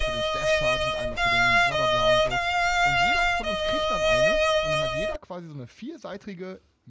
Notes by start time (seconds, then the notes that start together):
0.00 D#5
1.16 F5
1.71 D#5
2.30 F5
3.43 D#5